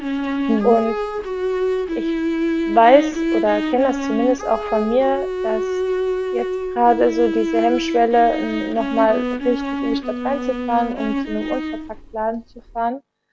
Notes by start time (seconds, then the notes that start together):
0.00 C#4
0.60 G#4
1.24 F#4
1.88 E4
2.81 D#4
3.15 E4
3.45 D#4
3.74 C#4
4.38 G#4
4.99 F#4
6.85 E4
8.11 D#4
8.76 C#4
9.07 B3
9.39 C#4
10.02 B3
10.96 C#4
11.24 D#4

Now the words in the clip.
Mhm. Und ich weiß oder kenne das zumindest auch von mir, dass jetzt gerade so diese Hemmschwelle, nochmal richtig in die Stadt reinzufahren, um zu einem Unverpacktladen zu fahren,